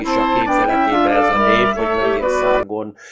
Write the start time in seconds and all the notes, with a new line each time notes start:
0.00 C4 E4 C5 A5
0.42 B3 D4 D5 G5
0.66 C#4 E4 E5
0.89 D4 F4 F5
1.10 A4 D5
1.33 G3 A#4 E5
1.74 A3 A4 C#5
2.00 G4
2.18 B3 F#4 B4 D5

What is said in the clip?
is a képzeletébe ez a név, hogy na igen, Szárgon,